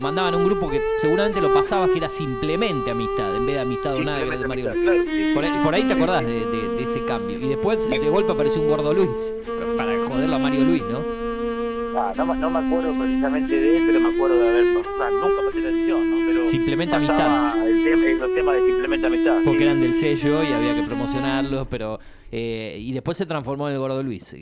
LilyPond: \new Staff \with { instrumentName = "viola" } { \time 4/4 \tempo 4 = 89 g'4 a'4 g'8 fis'8 g'4~ | g'2. f'8 dis'8 | d'8 c'8 ais2 a4~ | a2 ais4 c'4 |
ais2 c'2 | e'4 f'4 g'4 e'4~ | e'4 d'4 e'4 fis'4 | e'2 d'4 cis'4 | }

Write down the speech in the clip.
mandaban a un grupo que seguramente lo pasabas que era simplemente amistad, en vez de amistad o nada que era el de Mario amistad, claro, sí, sí, por, ahí- sí, por ahí te acordás de, de- de ese cambio. Y después de golpe apareció un gordo Luis, para joderlo a Mario Luis, ¿no? Ah, no, me- no me acuerdo precisamente de él, pero me acuerdo de haber... ah, nunca presté atención, ¿no? Pero Simplemente El tema, eh, los temas de Simplemente Amistad. Porque sí. eran del sello y había que promocionarlos, pero... eh, y después se transformó en el gordo Luis.